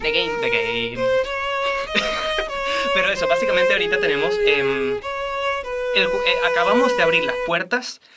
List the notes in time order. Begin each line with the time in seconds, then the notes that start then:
0.00 A#4
0.95 C5
1.24 C#5
1.86 D#5
2.48 C#5
3.15 C5
3.76 G#4
5.02 C#5
5.63 B4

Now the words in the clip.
The Game. The Game. Pero eso, básicamente ahorita tenemos... em, el eh, acabamos de abrir las puertas